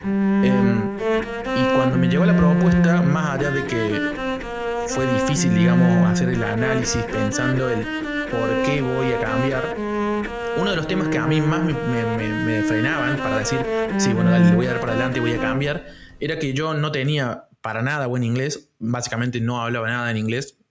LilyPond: \new Staff \with { instrumentName = "cello" } { \time 4/4 \tempo 4 = 123 g2 a8 ais8 c'4 | f2. f'8 e'8 | d'8 c'8 ais4 c'4 f4~ | f4 ais8 a8 ais8 c'8 d'8 ais8 |
dis'8 d'8 c'4 ais4 c'8 ais8 | gis4 ais4 dis2 | ais4 dis'4. d'8 c'8 ais8 | a8 g8 f4 ais8 c'8 dis'8 c'8 | }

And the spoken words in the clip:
Em, y cuando me llegó la propuesta, más allá de que fue difícil, digamos, hacer el análisis pensando el por qué voy a cambiar, uno de los temas que a mí más me, me frenaban para decir, sí, bueno, dale, le voy a dar para adelante, voy a cambiar, era que yo no tenía para nada buen inglés, básicamente no hablaba nada en inglés,